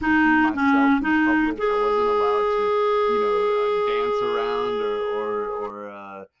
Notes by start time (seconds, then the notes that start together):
0.01 D#4
0.53 C#4
1.01 D#4
1.57 G#4